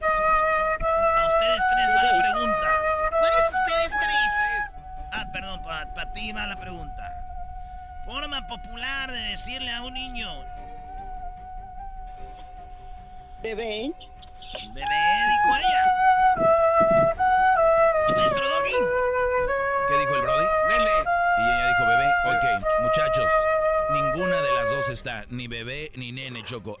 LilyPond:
\new Staff \with { instrumentName = "flute" } { \time 4/4 \tempo 4 = 77 dis''4 e''4 fis''4 dis''4 | e''8 fis''16 e''16 gis''4 fis''2~ | fis''1~ | fis''1~ |
fis''2. gis''4 | fis''4 e''4 fis''8 e''8 dis''8 cis''8 | b'4 cis''4 dis''4 f''4~ | f''4 dis''2 cis''4 | }